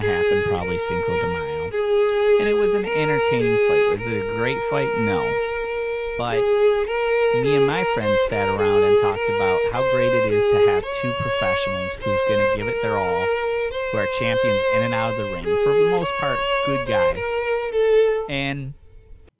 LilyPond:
\new Staff \with { instrumentName = "violin" } { \time 4/4 \tempo 4 = 105 gis'4 ais'2 gis'4~ | gis'4 ais'4 gis'4 ais'4~ | ais'2. gis'4 | ais'4 gis'8 ais'8 c''8 ais'8 gis'4 |
ais'4 c''4 gis'4 cis''4~ | cis''4 c''4 ais'2 | c''2. gis'4 | cis''4. c''8 ais'4 a'4 | }